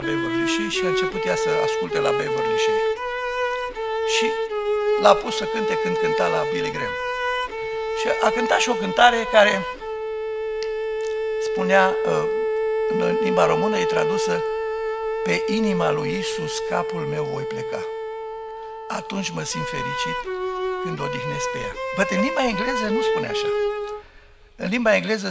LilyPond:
\new Staff \with { instrumentName = "violin" } { \time 4/4 \tempo 4 = 80 e'4 fis'8 a'4 gis'8 a'4 | b'4 a'4 gis'4 a'4~ | a'4 b'4 a'2 | b'4 a'2.~ |
a'1~ | a'1~ | a'2 b'4 fis'4 | b'4 c''4 b'8 a'8 gis'4 | }